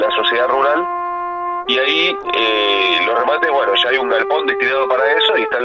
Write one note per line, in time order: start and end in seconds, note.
0.00 1.66 F4
1.66 2.21 G4
2.24 3.88 F4
3.88 4.98 G4
4.98 5.52 A4